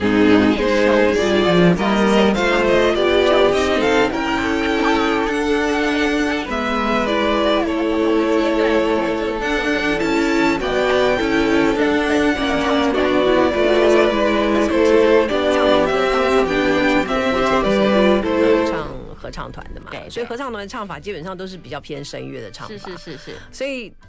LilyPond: <<
  \new Staff \with { instrumentName = "violin" } { \time 4/4 \tempo 4 = 102 gis'4 c''4 d''4 dis''4 | f''8 dis''8 d''4 dis''8 f''8 g''4~ | g''4 fis''2 e''4 | d''4 cis''2. |
fis''4 a''4 g''2 | fis''2 d''2~ | d''4 c''4 d''4 e''4 | g''4 e''4 d''4 c''4 | }
  \new Staff \with { instrumentName = "violin" } { \time 4/4 dis'4 gis'2 ais'4 | c''4 g'4. a'8 ais'8 a'8~ | a'2. b'4~ | b'4 a'2.~ |
a'2 d''4 a'4~ | a'4 d''4 fis'4 b'4~ | b'4 a'4 g'2~ | g'4. c''8 b'4 a'4 | }
  \new Staff \with { instrumentName = "viola" } { \time 4/4 c'4 dis'4 f'4 ais4 | f'2 dis'4 e'4~ | e'4 d'2 b4 | e'1 |
d'4 e'4 fis'4 e'4 | d'4 cis'4 d'8 e'8 f'4 | e'2 d'4 c'4 | d'4 c'8 g'4 f'8 e'4 | }
  \new Staff \with { instrumentName = "cello" } { \time 4/4 gis,4 gis4 g8 f8 g4 | a4 b4 c'4 cis'4~ | cis'4 d'2 gis4~ | gis4 a2. |
d'4 cis'4 b4 cis'4 | d'4 ais4 b4 a4 | gis4 a4 b4 c'4 | b4 c'4 g4 a4 | }
>>